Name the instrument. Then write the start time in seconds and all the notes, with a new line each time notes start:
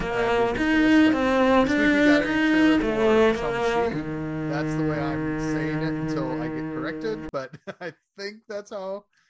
cello
0.00 A#3
0.57 D#4
1.12 C4
1.67 D4
2.23 D#4
2.82 A3
3.35 A#3
3.93 D#3